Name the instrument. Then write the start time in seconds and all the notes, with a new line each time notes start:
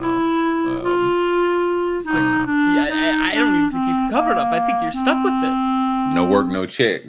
clarinet
0.00 E4
0.81 F4
2.04 D#4
2.45 D4
2.87 D#4
3.32 D4
3.71 C4
4.12 A#3
4.93 C4